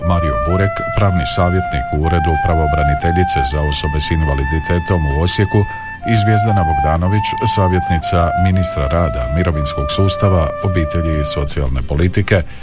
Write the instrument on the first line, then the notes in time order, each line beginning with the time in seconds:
flute
0.00 D5
0.49 E5
0.98 F5
2.02 G5
2.49 F5
3.00 G5
3.50 A5
6.00 F5
6.47 G5
7.03 A5
7.74 G5
8.00 F5
8.51 E5
9.51 D5